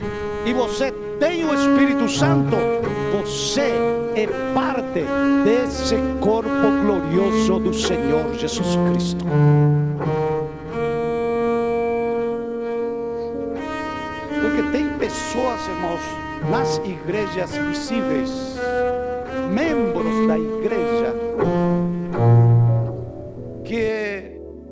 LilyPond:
\new Staff \with { instrumentName = "double bass" } { \time 4/4 \tempo 4 = 84 gis2 cis'4 cis8 ais8 | gis4 ais4 c'4 cis'4 | c'4 cis'4 a4 ais4 | f4 d4 dis4 ais4~ |
ais2. dis'4 | d'4 dis'2 dis4 | dis'8 d'8 c'4 b4 c'8 ais8 | a4 ais4 f4 ais,4 | }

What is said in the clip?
e você tem o Espírito Santo, você é parte desse corpo glorioso do Senhor Jesus Cristo. Porque tem pessoas, irmãos, nas igrejas visíveis, membros da igreja, que